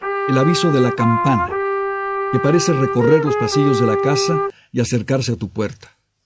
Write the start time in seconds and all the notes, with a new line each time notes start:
0.02 G4
0.98 F4
1.50 G4
2.99 A#4
3.26 G#4
3.51 G4